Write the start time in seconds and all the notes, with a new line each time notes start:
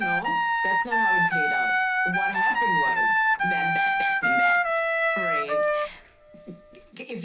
0.00 G5
0.23 A#5
0.90 A5
1.30 F#5
2.12 G5
2.34 A5
2.55 A#5
2.95 A5
3.39 G5
4.22 F5
4.64 E5
5.48 D5